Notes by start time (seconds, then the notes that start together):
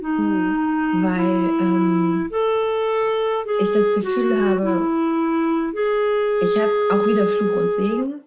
0.00 D#4
1.14 E4
2.30 A4
3.45 G#4
4.02 F#4
4.62 E4
5.73 G#4